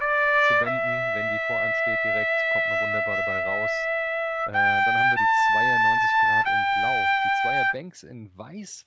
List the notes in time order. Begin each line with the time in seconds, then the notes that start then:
0.00 D5
0.65 E5
4.52 G5
5.16 A5
6.45 G5